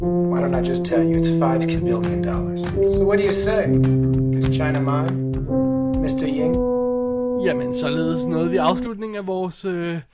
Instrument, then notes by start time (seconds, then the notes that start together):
tuba
0.00 F3
0.90 E3
1.80 F3
2.75 G3
3.64 C3
5.48 C4
6.37 B3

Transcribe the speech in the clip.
Why don't I just tell you? It's five billion dollars. So what do you say? Is China mine? Mr. Ying? Jamen, således nåede vi afslutningen af vores uh,